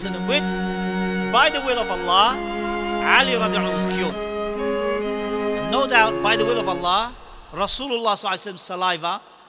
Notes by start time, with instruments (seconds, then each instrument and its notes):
0.00 cello F#3, viola C#4, violin A#4 F#5
1.36 cello A#3
2.27 cello G#3, violin F4 F5
3.18 cello F#3, violin A#4 D#5
3.88 violin F#5
4.09 cello G#3, violin G#4 D#5
4.53 viola C4, violin C#5
4.78 viola A#3
5.01 viola C4, violin D#5
5.92 cello C#3, viola F4, violin C#5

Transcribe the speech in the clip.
with. By the will of Allah, Ali radiallahu anhu was cured. And no doubt, by the will of Allah, Rasulullah Rasulullah's saliva,